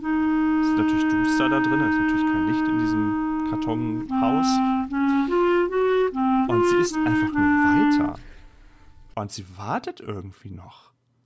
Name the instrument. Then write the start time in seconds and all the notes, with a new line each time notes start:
clarinet
0.00 D#4
4.06 C4
4.88 C#4
5.27 F4
5.68 F#4
6.11 C4
6.48 F4
6.89 D#4
7.30 D4